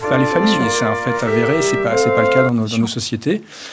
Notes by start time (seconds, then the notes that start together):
0.00 D4 F4 A4 D5
0.31 C4
0.61 A#3 A#4
1.24 A3 G4 E5
1.58 G3
1.88 A3 C4 C5 F5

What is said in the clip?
Par, les familles. C'est un fait avéré, c'est pas c'est pas le cas dans nos, sociétés.